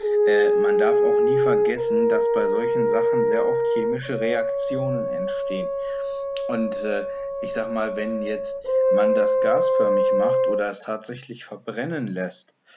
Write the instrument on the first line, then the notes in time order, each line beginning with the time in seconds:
horn
0.00 G#4
1.76 A#4
4.01 C#5
8.64 C5